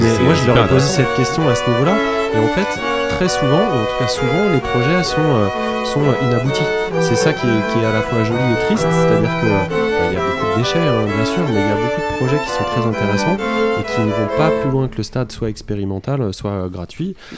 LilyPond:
<<
  \new Staff \with { instrumentName = "violin" } { \time 4/4 \tempo 4 = 130 e''2 fis''4 d''4 | e''4 fis''2 d''4 | dis''4 f''4 fis''4 dis''4~ | dis''4 e''4 fis''4 g''4~ |
g''4 fis''8 e''8 fis''4 e''4 | g''4 fis''4 e''4 d''4 | e''8 fis''16 g''16 fis''8 d''8 a''2 | g''4 f''4 e''8 d''8 c''4 | }
  \new Staff \with { instrumentName = "violin" } { \time 4/4 b'4 cis''2 b'4 | a'4. b'8 cis''4 b'4~ | b'2 cis''4 b'4~ | b'2 a'4 g'8 a'8 |
b'2~ b'8 a'8 g'4 | b'4 a'4 g'8 a'8 b'4 | a'2. d''4 | b'4 a'4 b'4 a'4 | }
  \new Staff \with { instrumentName = "trombone" } { \time 4/4 gis'2 fis'2 | e'4 d'4 cis'4 fis'4~ | fis'4 gis'4 fis'2~ | fis'4 b4 dis'4 b4 |
e'2 dis'4 b4 | e'8 d'8 c'8 d'8 e'8 f'8 g'4 | e'4 d'4. e'8 f'4 | e'8 d'8 c'4 b8 e'4. | }
  \new Staff \with { instrumentName = "double bass" } { \time 4/4 e'8 dis'8 cis'8 b8 ais4 b4 | cis'4 d'4 ais4 b4~ | b4 ais8 gis8 ais4 b4 | a4 gis4 fis4 e8 fis8 |
g8 a8 b4 b,4 e4~ | e4 a8 b8 c'4 b4 | cis'4 d'4. c'8 b8 a8 | g4 a4 gis4 a4 | }
>>